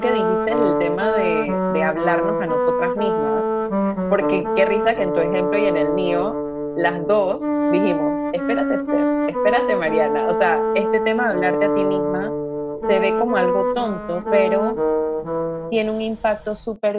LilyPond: \new Staff \with { instrumentName = "bassoon" } { \time 4/4 \tempo 4 = 122 a4 d4 a4 fis4 | e4 b4 a4. g8 | fis8 d8 a4 d2~ | d2. d'4~ |
d'4 cis'4 d'4 b4 | a2. d4~ | d2 a4 b4 | gis4 a4 dis4 e4 | }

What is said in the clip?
que dijiste el tema de, de hablarnos a nosotras mismas, porque qué risa que en tu ejemplo y en el mío, las dos dijimos, espérate Steph, espérate Mariana. O sea, este tema de hablarte a ti misma se ve como algo tonto, pero tiene un impacto súper